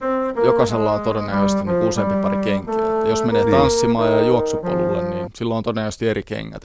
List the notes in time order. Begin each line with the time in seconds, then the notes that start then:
0.00 C4
0.35 A#3
0.67 G#3
1.30 G3
1.65 F3
1.95 G3
2.66 A3
3.29 A#3
3.96 D#3
4.62 F3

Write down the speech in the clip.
jokaisella on todennäköisesti niin useampi pari kenkiä. Että jos menee niin. tanssimaan ja juoksupolulle, niin silloin on todennäköisesti eri kengät.